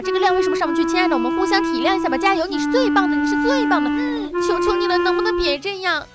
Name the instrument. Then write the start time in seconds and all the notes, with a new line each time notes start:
clarinet
0.00 F#4
0.61 E4
2.49 D4
4.31 F4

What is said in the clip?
这个量为什么上不去？亲爱的，我们互相体谅一下吧，加油，你是最棒的，你是最棒的，嗯，求求你了，能不能别这样？